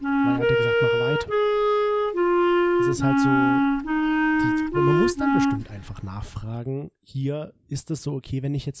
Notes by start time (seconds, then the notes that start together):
0.00 C#4
0.38 A#4
1.28 G#4
2.13 F4
2.96 C#4
3.83 D#4
4.71 F4
5.14 C#4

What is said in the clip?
Weil er hatte gesagt, mach weiter. Das ist halt so, die, man muss dann bestimmt einfach nachfragen, hier ist es so okay, wenn ich jetzt